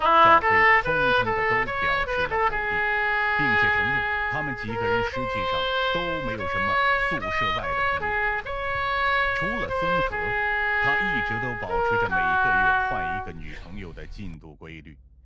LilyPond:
\new Staff \with { instrumentName = "oboe" } { \time 4/4 \tempo 4 = 144 e'4 a'4 b'4 a'4 | cis''4 b'8 a'8 gis'2~ | gis'2.~ gis'16 ais'8.~ | ais'16 c''2. cis''8.~ |
cis''4~ cis''16 dis''4 cis''4 gis'8.~ | gis'16 cis''2. c''8.~ | c''16 gis'2.~ gis'8. | ais'4 fis'2. | }